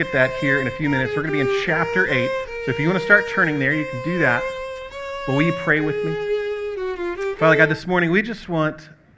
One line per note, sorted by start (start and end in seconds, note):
0.00 0.82 C5
0.84 1.03 A#4
1.03 1.24 G#4
1.27 1.67 G4
1.67 2.06 A#4
2.06 2.46 C5
2.46 3.68 A#4
3.70 4.90 C5
4.90 5.72 C#5
5.76 6.76 G#4
6.76 6.96 F#4
6.96 7.16 F4
7.16 7.36 G4
7.38 7.79 A4